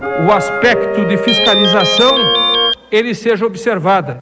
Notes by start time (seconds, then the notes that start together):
0.00 C#4 G#4 C#5 F5
0.69 G3 A#4 D#5
1.35 G#3 G#4 C5
2.04 A#3 F4 A#4 C#5